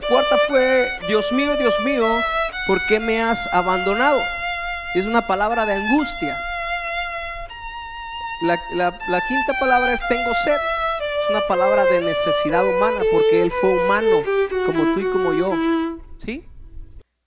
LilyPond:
\new Staff \with { instrumentName = "violin" } { \time 4/4 \tempo 4 = 120 d''4 fis''4 d''2 | e''4 fis''4 f''2~ | f''2. a''4 | f''2. ais''4~ |
ais''2 a''4 g''4 | f''4 e''4 d''4 c''4 | d''4 b'4 a'4 b'4 | a'8 g'8 fis'8 e'8 fis'4 e'4 | }